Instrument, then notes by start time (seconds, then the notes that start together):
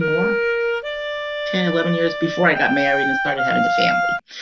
clarinet
0.00 A#4
0.83 D5
2.54 G5
3.36 F5